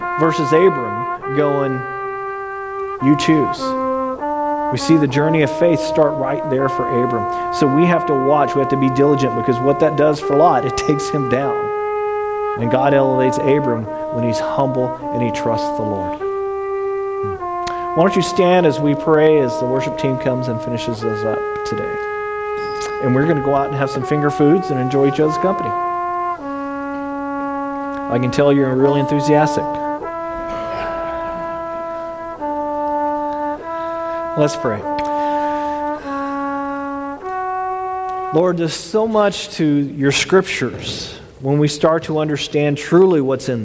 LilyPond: \new Staff \with { instrumentName = "trombone" } { \time 4/4 \tempo 4 = 50 f'4 g'4. f'8 c'8 d'8 | cis'16 d'16 dis'4 f'2~ f'8~ | f'8 g'4 gis'4 d'4 dis'8~ | dis'8 d'4 g'4 f'4 dis'8~ |
dis'4. gis'2~ gis'8 | fis'4 f'4 cis'2 | d'4 e'2 d'4 | e'4 d'4 cis'4 fis'4 | }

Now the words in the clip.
versus Abram going, You choose. We see the journey of faith start right there for Abram. So we have to watch, we have to be diligent because what that does for Lot, it takes him down. And God elevates Abram when he's humble and he trusts the Lord. Why don't you stand as we pray as the worship team comes and finishes us up today? And we're going to go out and have some finger foods and enjoy each other's company. I can tell you're really enthusiastic. Let's pray. Lord, there's so much to your scriptures when we start to understand truly what's in